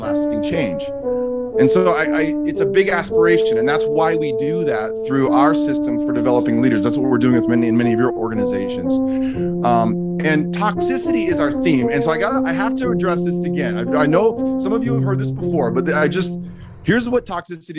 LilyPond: \new Staff \with { instrumentName = "tuba" } { \time 4/4 \tempo 4 = 117 d'4 cis'4 b4 a4 | d'4 g4 a2~ | a2~ a16 d'4.~ d'16~ | d'2~ d'16 e'4 f'8.~ |
f'16 b4 c'4 f4.~ f16~ | f4 f'8 e'8 d'8 c'8 ais4 | c'4 f2 c'8 ais8 | c'4 c4 f2 | }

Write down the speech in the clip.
lasting change. And so I, I, it's a big aspiration, and that's why we do that through our system for developing leaders. That's what we're doing with many in many of your organizations. Um, and toxicity is our theme. And so I got I have to address this again. I, I know some of you have heard this before, but I just here's what toxicity